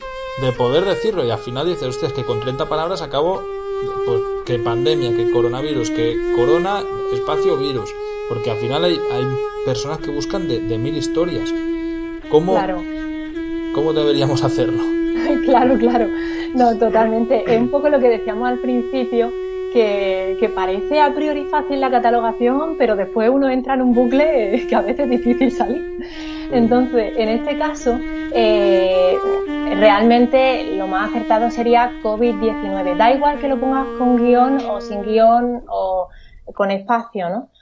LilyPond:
\new Staff \with { instrumentName = "viola" } { \time 4/4 \tempo 4 = 54 c''8 ais'8 gis'2 g'4 | f'4 dis'8 f'8 g'4 gis'4~ | gis'4 e'2 dis'4 | e'2. fis'4~ |
fis'1~ | fis'4. f'2 dis'8~ | dis'8 d'8 dis'8 f'8 g'8 d'8 dis'4~ | dis'4 d'4 ais2 | }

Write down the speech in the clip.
de poder decirlo y al final dices, hostia, es que con 30 palabras acabo pues que pandemia, que coronavirus, que corona, espacio, virus, porque al final hay, hay personas que buscan de, mil historias. ¿Cómo, ¿Cómo deberíamos hacerlo? claro, claro. No, totalmente. Es un poco lo que decíamos al principio, que, que, parece a priori fácil la catalogación, pero después uno entra en un bucle que a veces es difícil salir. Mm. Entonces, en este caso, eh, realmente lo más acertado sería COVID-19. Da igual que lo pongas con guion o sin guion o con espacio, ¿no?